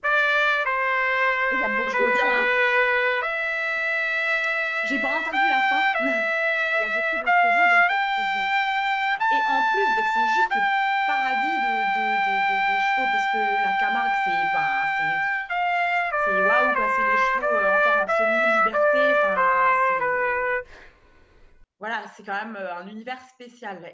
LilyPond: \new Staff \with { instrumentName = "trumpet" } { \time 4/4 \tempo 4 = 93 d''4 c''2 b'4~ | b'4 e''2.~ | e''16 g''4 e''2 f''8.~ | f''16 g''2 a''4.~ a''16~ |
a''16 g''2.~ g''8.~ | g''1 | f''4 d''4 c''4 d''4 | e''4 d''4 c''4 b'4 | }